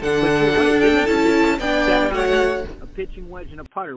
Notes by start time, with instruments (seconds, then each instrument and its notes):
0.00 cello D3, viola D4, violin A4 F#5
0.57 cello D4
0.80 violin G5
1.06 cello C#4, viola E4, violin A5
1.59 cello B3, viola D4, violin D5 G5
2.10 cello A3, viola F#4, violin C#5 F#5